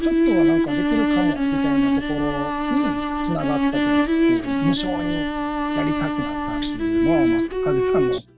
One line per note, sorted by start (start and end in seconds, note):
0.00 0.67 E4
0.67 1.35 D4
1.35 2.01 C#4
2.01 3.37 D4
3.39 3.73 C#4
3.73 4.06 D4
4.06 4.40 E4
4.44 4.76 C#4
4.76 6.79 D4
6.79 7.47 E4
7.51 8.18 F#4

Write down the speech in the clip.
ちょっとはなんかできるかも、みたいなところに繋がったというか、こう、無償にやりたくなったっていうのは、まあ、梶さんの